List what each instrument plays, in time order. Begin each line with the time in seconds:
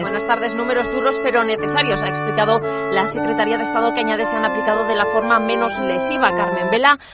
0.00 tuba A3, trombone C#4, horn A4, trumpet E5
1.56 tuba D3, trombone F#4, trumpet D5
2.58 tuba A3, trombone C#4, trumpet E5
3.13 tuba D4, trombone D4, trumpet F#5
4.17 trombone F4, horn D5, trumpet A5
4.44 tuba C4
4.72 tuba A#3
5.00 tuba A3
5.21 tuba A#3, trumpet G5
5.47 tuba G3
5.71 tuba C4, trombone E4, horn C5
6.27 tuba F3, trombone F4, trumpet A5
6.51 trombone E4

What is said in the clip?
Buenas tardes. Números duros pero necesarios, ha explicado la secretaria de Estado, que añade se han aplicado de la forma menos lesiva. Carmen Vela